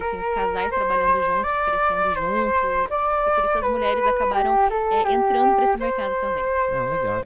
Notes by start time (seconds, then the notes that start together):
0.00 A#4
0.71 C5
1.43 D5
2.15 C5
2.89 D5
3.61 B4
4.33 G4
4.70 A4
5.04 G4
5.79 C5